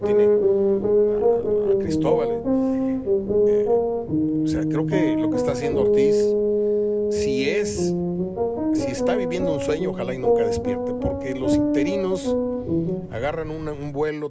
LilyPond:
\new Staff \with { instrumentName = "tuba" } { \time 4/4 \tempo 4 = 147 gis4 g4 gis4 ais8 gis8 | g8 dis8 ais4 c'4. g8 | gis4 ais4 dis2 | dis'4 b8. ais16 gis2~ |
gis2. f4 | fis8 ais8 dis'8 cis'8 b4 cis'4 | fis4 ais4 b4 cis'4 | d'4 cis'4 b4 e8 fis8 | }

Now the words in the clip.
tiene a, Cristóbal. Eh, o sea, creo que lo que está haciendo Ortiz, si es si está viviendo un sueño, ojalá y nunca despierte, porque los interinos agarran un vuelo